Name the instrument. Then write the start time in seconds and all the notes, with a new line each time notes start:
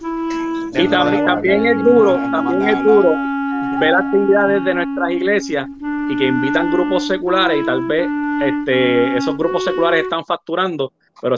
clarinet
0.00 E4
0.71 D4
1.43 C#4
5.79 D4
7.23 E4
7.95 D4
8.66 C#4
9.38 F#4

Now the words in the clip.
Y también, también es duro, también es duro ver actividades de nuestras iglesias y que invitan grupos seculares y tal vez este, esos grupos seculares están facturando, pero